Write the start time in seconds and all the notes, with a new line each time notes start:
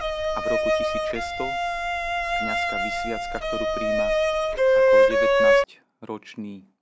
0.00 D#5
1.14 F5
3.41 D#5
4.57 C5
5.10 C#5